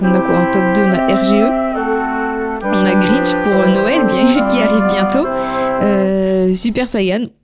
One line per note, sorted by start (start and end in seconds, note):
0.00 0.86 C3
0.00 0.87 E4
0.00 1.74 G4
0.00 0.88 C5
0.86 1.72 C4
0.86 2.61 C4
0.86 1.74 E5
1.74 2.61 A3
1.74 2.59 F#4
1.74 2.61 A4
2.59 3.05 G3
2.59 3.48 D4
2.59 4.33 G4
2.59 3.48 B4
3.08 3.49 F3
3.48 3.92 E3
3.48 3.89 G3
3.48 4.35 C5
3.89 4.13 D3
3.89 4.76 C4
4.14 4.36 C3
4.33 5.22 G3
4.33 5.20 F4
4.33 5.22 D5
4.80 5.24 B3
5.21 6.09 C3
5.21 6.11 C4
5.21 6.08 E4
5.21 6.10 C5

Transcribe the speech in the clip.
On a quoi en top 2 On a RGE. On a Grinch pour euh, Noël, bien qui arrive bientôt. Euh, Super Saiyan,